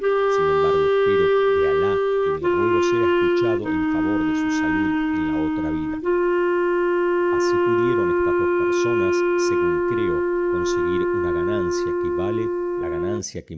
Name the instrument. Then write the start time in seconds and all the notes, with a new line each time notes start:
clarinet
0.00 G4
2.41 F4
3.61 D#4
6.01 F4